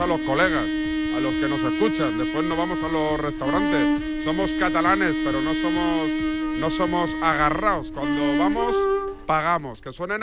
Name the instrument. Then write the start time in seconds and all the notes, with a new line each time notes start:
viola
0.00 D#4
3.44 D4
3.99 D#4
8.00 D4
8.56 G4